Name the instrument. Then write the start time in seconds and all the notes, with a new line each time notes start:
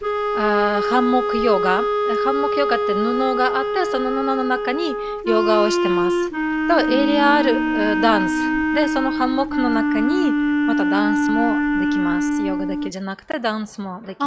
clarinet
0.01 G#4
5.24 F4
6.31 D#4
9.48 D4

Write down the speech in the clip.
ハンモックヨガ。ハンモックヨガって布があって、その布の中にヨガをしてます。と、エリアルえーダンス。で、そのハンモックの中に、またダンスもできます。ヨガだけじゃなくて、ダンスもできます。